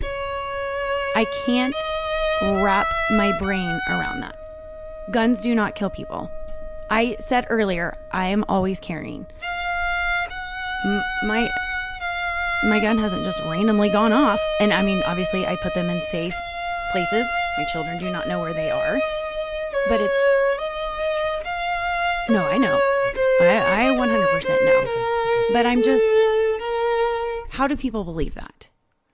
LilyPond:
\new Staff \with { instrumentName = "violin" } { \time 4/4 \tempo 4 = 70 cis''2 dis''4 e''4 | fis''4 dis''2.~ | dis''2. f''4 | fis''2 f''4 dis''4~ |
dis''2. f''4~ | f''4 dis''2 cis''4 | dis''4 f''4 cis''4 c''8 cis''16 dis''16 | cis''8 c''8 ais'4 a'4 ais'4 | }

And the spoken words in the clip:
I can't wrap my brain around that. Guns do not kill people. I said earlier, I am always carrying. M- my my gun hasn't just randomly gone off. And I mean, obviously, I put them in safe places. My children do not know where they are. But it's That you know. no, I know. Okay. I I 100% know. Okay. Okay. But I'm just, how do people believe that?